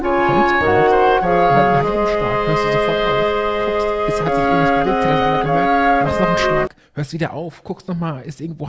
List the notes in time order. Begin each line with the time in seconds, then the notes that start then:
0.00 C#3 F4 C#5 G#5
0.59 D#3 F#4 F#5
0.90 C5
1.21 F3 G#4 C#5 F5
1.52 F#3
1.82 G#3 C5 D#5
4.24 C#4 C#5 F5
4.84 C4 D#5 F#5
5.44 C#4 C#5 F5
6.04 G#3 C5 D#5
6.38 F#4